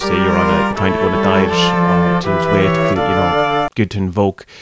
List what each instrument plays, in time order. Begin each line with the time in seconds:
0.00 cello G3, trombone G4, violin A#4, flute D5
0.33 trombone F4
0.74 cello A3, trombone E4, violin A4, flute C#5
1.12 cello G3
1.49 cello F3, trombone F4, flute D5
2.23 cello E3, trombone G4, violin B4, flute E5
2.60 violin C#5
2.95 cello D3, trombone A4, violin D5, flute F5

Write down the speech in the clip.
Say you're on a you're trying to go on a diet or to lose weight to feel you know good to invoke